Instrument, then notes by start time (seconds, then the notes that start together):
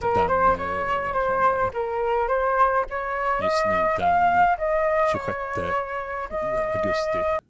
flute
0.01 A#4
0.28 C5
0.57 C#5
1.13 C5
1.73 A#4
2.28 C5
2.90 C#5
3.41 D#5
4.00 F5
4.58 D#5
5.14 C#5
6.29 D#5